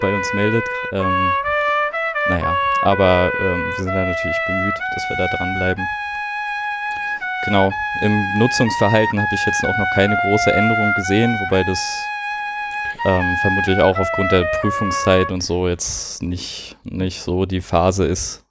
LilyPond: \new Staff \with { instrumentName = "trumpet" } { \time 4/4 \tempo 4 = 125 b'2 cis''4 d''4 | e''8 d''8 cis''4 b'2 | e''2 fis''2 | gis''2. fis''4 |
gis''2 ais''4 gis''4 | fis''4 f''2 fis''4 | gis''2. ais''8 gis''8~ | gis''8 fis''8 e''4 dis''8 cis''4. | }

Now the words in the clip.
bei uns meldet. Ähm, naja, aber ähm, wir sind da natürlich bemüht, dass wir da dranbleiben genau, im Nutzungsverhalten habe ich jetzt auch noch keine große Änderung gesehen, wobei das ähm, vermutlich auch aufgrund der Prüfungszeit und so jetzt nicht, nicht so die Phase ist